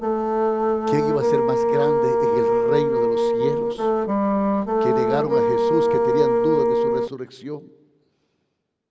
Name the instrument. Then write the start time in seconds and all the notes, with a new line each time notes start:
bassoon
0.00 A3
1.19 A#3
3.77 A3
4.06 G3
4.65 A3
5.28 A#3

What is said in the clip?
quién iba a ser más grande en el reino de los cielos, que negaron a Jesús, que tenían dudas de su resurrección.